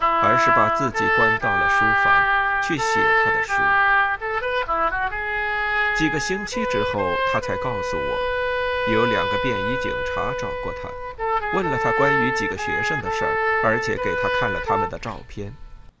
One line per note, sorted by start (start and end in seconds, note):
0.00 0.90 E4
0.93 1.40 A4
1.40 2.77 G4
2.77 3.47 A4
3.47 4.17 G4
4.20 4.41 A4
4.41 4.64 B4
4.67 4.90 E4
4.90 5.10 F#4
5.10 6.50 G#4
6.51 6.97 B4
6.97 7.41 C5
7.41 11.13 B4
11.18 11.41 A4
11.41 11.62 G#4
11.62 12.55 A4
12.57 13.03 G#4
13.03 13.96 A4
13.97 14.66 B4
14.66 14.89 A4